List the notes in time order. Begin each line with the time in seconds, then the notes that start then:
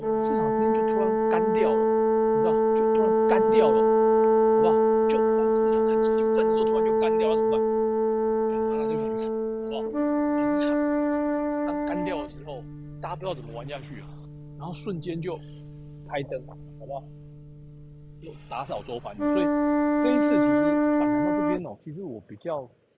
0.00 A3
9.91 D4
12.28 D3
19.17 D4